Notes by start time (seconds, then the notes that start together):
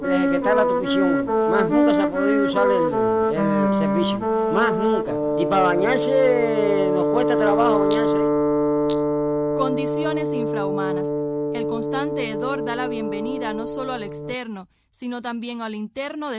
0.00 C#4
0.41 B3
0.81 C#4
1.26 A3
1.68 D4
2.12 C#4
2.52 B3
2.90 A3
3.35 G3
4.19 A3
5.05 D3